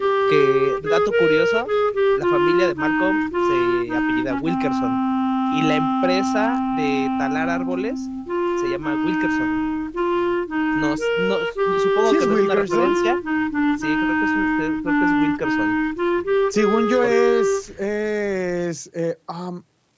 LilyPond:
\new Staff \with { instrumentName = "clarinet" } { \time 4/4 \tempo 4 = 109 g'4. gis'8 ais'4 gis'8 g'8 | f'4 dis'4 f'4 dis'8. cis'16 | c'1~ | c'2. f'4 |
dis'2 f'4 dis'4 | ais'4 g'2 f'4 | dis'8 d'8 dis'2 d'4 | dis'4 f'8 g'8 gis'4 g'4 | }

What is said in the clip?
Que, dato curioso, la familia de Malcolm se apellida Wilkerson. Y la empresa de talar árboles se llama Wilkerson. No, no supongo ¿Sí que es no es una referencia. Sí, creo que es un, que- creo que es Wilkerson. Según yo Por- es, es eh, um,